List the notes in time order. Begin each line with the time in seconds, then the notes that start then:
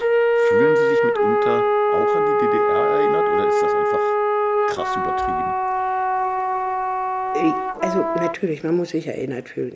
0.00 A#4
1.15 G#4
4.76 F#4
7.79 E4